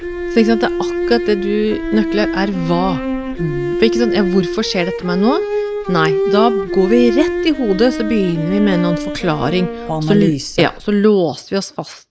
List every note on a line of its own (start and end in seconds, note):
0.00 1.67 F4
1.68 2.52 E4
2.52 3.35 C4
3.36 4.60 F4
4.60 5.02 A#4
5.02 5.84 G#4
5.84 6.66 G4
6.66 7.50 F4
7.52 8.34 D#4
8.34 9.17 D4
9.20 10.03 A#3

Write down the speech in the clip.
Så ikke sant, det er akkurat det du nøkler, er hva. Mhm. For ikke sånn, ja, hvorfor skjer dette meg nå? Nei, da går vi rett i hodet, så begynner vi med en eller annen forklaring. Og Så- ja, så låser vi oss fast.